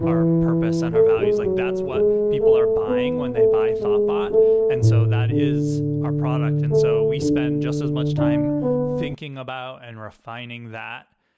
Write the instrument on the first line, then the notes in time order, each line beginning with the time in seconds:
tuba
0.00 E3
0.92 A3
1.20 G#3
1.43 F#3
1.93 G#3
2.40 A3
2.87 B3
3.34 A3
3.80 G#3
4.31 A3
4.80 A2
5.28 D3
6.70 A3
7.20 D3
8.17 D4
8.62 B3